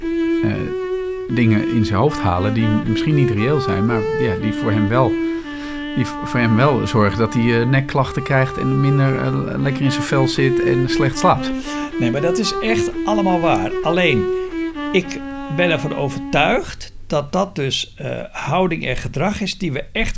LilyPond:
\new Staff \with { instrumentName = "viola" } { \time 4/4 \tempo 4 = 116 e'4 fis'4. e'4. | d'8 c'8 d'8 e'8 f'8 g'4 a'8~ | a'8 d'4 e'4 d'4.~ | d'2.~ d'8 g'8~ |
g'2~ g'8 c'8 d'8 e'8 | f'4 e'8 d'8 c'8 d'8 e'8 fis'8 | g'8 f'8 e'4. fis'16 g'16 fis'4 | e'8 d'8 cis'2. | }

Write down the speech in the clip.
uh, dingen in zijn hoofd halen... die misschien niet reëel zijn, maar ja, die voor hem wel... Die voor hem wel zorgen dat hij uh, nekklachten krijgt en minder lekker in zijn vel zit en slecht slaapt. Nee, maar dat is echt allemaal waar. Alleen, ik ben ervan overtuigd dat dat dus uh, houding en gedrag is die we echt